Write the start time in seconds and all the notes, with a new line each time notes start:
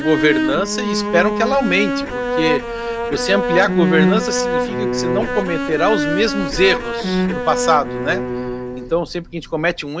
0.00 D#4
0.54 G#3
1.53 C#4
2.09 B3
2.60 A#3
3.14 B3
3.66 F#3
4.17 B3
4.68 B2
5.26 B3
5.46 C#4
5.74 D4
6.25 C#4
6.55 B3
6.80 A#3
7.03 F#3
7.31 B3
7.83 B2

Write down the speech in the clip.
governança e esperam que ela aumente, porque você ampliar a governança significa que você não cometerá os mesmos erros do passado, né? Então, sempre que a gente comete um